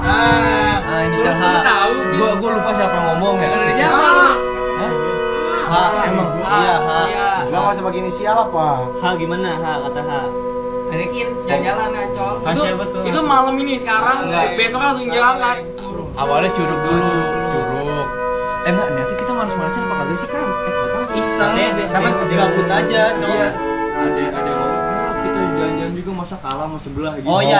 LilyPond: <<
  \new Staff \with { instrumentName = "flute" } { \time 4/4 \tempo 4 = 74 b'4 cis''4 dis''4 e''4 | fis''4 dis''2 e''4 | fis''4 dis''2.~ | dis''1~ |
dis''1 | fis''2 dis''2 | cis''4 d''4 e''4 d''8 cis''8 | b'4 a'8 fis'8 gis'4 a'4 | }
  \new Staff \with { instrumentName = "oboe" } { \time 4/4 fis'8 gis'8 a'2 b'4 | cis''4 b'2. | cis''4 b'2.~ | b'1~ |
b'1 | cis''2 b'2 | ais'4 b'4 cis''8 b'8 a'4~ | a'8 gis'8 a'4 e'2 | }
  \new Staff \with { instrumentName = "clarinet" } { \time 4/4 d'4 e'4 fis'4 b4 | fis'2. gis'4 | fis'1~ | fis'1~ |
fis'1~ | fis'1~ | fis'2 e'4 fis'4~ | fis'8 e'16 d'16 e'8 d'16 cis'16 b4 cis'4 | }
  \new Staff \with { instrumentName = "bassoon" } { \time 4/4 b4 a4 gis8 fis8 gis4 | ais4 b4 ais4 gis4 | ais4 b2.~ | b1~ |
b1 | ais2 b2 | fis4 b4 a8 gis8 fis8 e8 | d8 b,8 cis8 d8 e4 a,4 | }
>>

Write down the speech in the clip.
Ah. Ah, Lu- H. Tahu, gua gua lupa siapa yang ngomong ya dari siapa lu? Emang Hah? iya. Ha, emang Iya, Ha. Iya. lo nggak usah pakai inisial apa Ha gimana Ha kata Ha? Adekin jalan-jalan ancol. Ah, Itu itu malam ini sekarang Enggak. besok langsung berangkat. awalnya curug dulu curug dulu. curug eh enggak nanti kita manas-manasin apa kagak sih kan eh nggak tahu sih iseng ada- karena ada- ada gabut ngomong aja, cowok. iya ada ada yang ngomong ayolah kita jalan-jalan juga masa kalah sama sebelah gitu Oh iya,